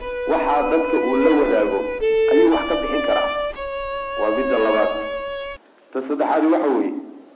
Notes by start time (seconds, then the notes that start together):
0.00 B4
2.00 A4
2.51 D5
3.55 C#5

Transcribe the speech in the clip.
waxaa dadka uu la wadaago ayuu wax ka bixin karaa. Waa midda labaad. Ta saddexaadi waxa weeye